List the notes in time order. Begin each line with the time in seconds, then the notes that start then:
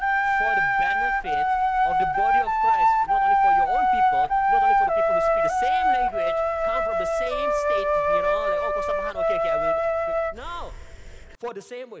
0.00 G5
1.23 F#5
2.13 G5
2.45 A5
3.07 G5
3.65 F#5
4.29 G5
4.88 E5
5.49 F#5
6.11 E5
7.30 D5
9.14 E5